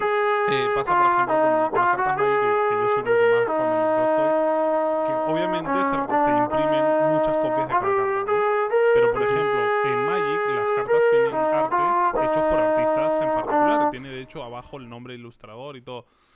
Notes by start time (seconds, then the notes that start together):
0.00 G#4
0.87 F4
1.27 D#4
1.76 F4
1.97 F#4
2.17 G#4
3.05 A#4
3.47 D#4
5.65 C#4
6.10 D4
6.50 D#4
7.71 F4
7.82 G4
8.26 G#4
8.70 A#4
9.15 G#4
10.87 A#4
11.31 D#4
11.70 F4
12.16 D#4
13.50 D4